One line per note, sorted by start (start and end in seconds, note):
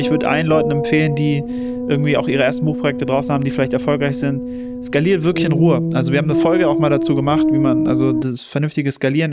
0.00 0.48 B3
0.51 1.47 A#3
1.47 5.32 B3
5.32 6.29 E3
6.29 7.25 E4
7.26 8.22 D#4